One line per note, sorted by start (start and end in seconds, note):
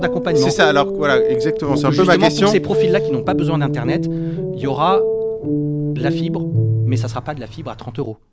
0.00 0.27 B3
0.28 0.55 A3
0.56 1.09 G3
1.09 1.63 A3
1.65 2.71 D3
2.71 3.25 A3
3.25 3.79 D3
3.83 4.35 E3
4.35 4.61 F#3
4.61 4.87 G#3
4.87 5.41 A3
5.43 5.97 D3
5.99 6.52 E3
6.52 7.06 A2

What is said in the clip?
d'accompagnement. C'est ça, alors voilà, exactement. C'est un peu ma justement, question. Pour ces profils-là qui n'ont pas besoin d'Internet, il y aura la fibre, mais ça ne sera pas de la fibre à 30 euros.